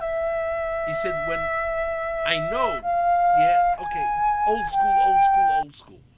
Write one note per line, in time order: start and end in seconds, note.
0.00 2.81 E5
2.82 3.75 F5
3.77 4.70 G#5
4.71 5.63 G5